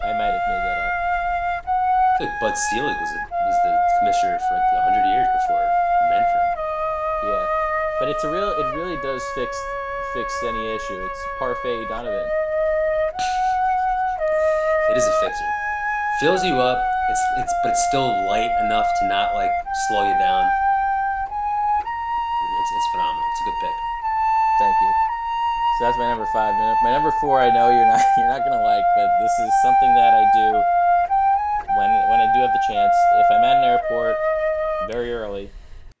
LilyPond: \new Staff \with { instrumentName = "flute" } { \time 4/4 \tempo 4 = 55 f''4. fis''8 gis''4 f''4 | fis''4 f''4 dis''2 | cis''2. dis''4 | fis''4 dis''4 gis''4 fis''4 |
f''2 g''4. gis''8 | ais''2 a''4 ais''4 | a''4 g''4 f''4 g''4 | f''8 g''16 gis''16 g''4 f''4 dis''4 | }